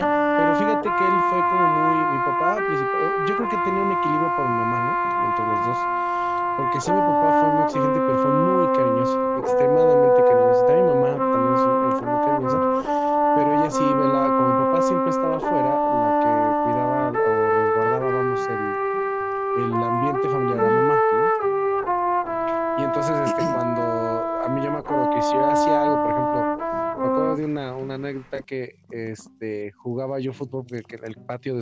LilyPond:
\new Staff \with { instrumentName = "trombone" } { \time 4/4 \tempo 4 = 70 d'4 f'2 g'4 | f'1 | d'4 c'2 b4~ | b4 c'4 d'8 c'8 d'4 |
c'2 d'2 | a'4 g'2 f'8 g'8 | a'4 g'8 f'8 e'2~ | e'4 d'2 e'8 c'8 | }